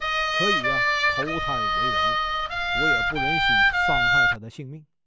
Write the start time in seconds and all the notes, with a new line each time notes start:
0.01 D#5
0.63 D5
1.26 D#5
2.49 F5
3.15 G5
3.72 F5